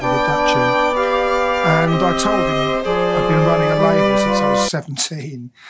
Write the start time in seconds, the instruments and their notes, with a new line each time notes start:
0.00 bassoon B3, trombone D4, viola D5, violin G5
0.95 trombone G4, violin F5
1.87 bassoon C4, viola C5, violin D#5
2.84 bassoon F3, trombone G#4, violin D5
3.77 bassoon G3, trombone G4, viola B4
4.24 trombone F4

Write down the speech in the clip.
He did that tune. And I told him I'd been running a label since I was 17